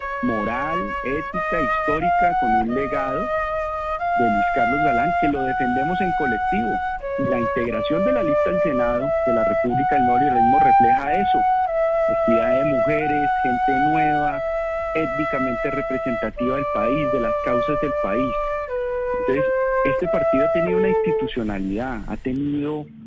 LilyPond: \new Staff \with { instrumentName = "flute" } { \time 4/4 \tempo 4 = 90 cis''2 dis''4 f''8 fis''8 | dis''2 f''2 | fis''2~ fis''8 cis''4 d''8~ | d''4. e''4 fis''4 g''8~ |
g''8 fis''4 e''2 fis''8~ | fis''4. e''2~ e''8~ | e''8 d''2.~ d''8 | b'4 c''4 e''4 a'4 | }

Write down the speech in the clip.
moral, ética, histórica, con un legado de Luis Carlos Galán que lo defendemos en colectivo. La integración de la lista al Senado de la República del Nuevo Liberalismo refleja eso equidad de mujeres, gente nueva, étnicamente representativa del país, de las causas del país. Entonces, este partido ha tenido una institucionalidad, ha tenido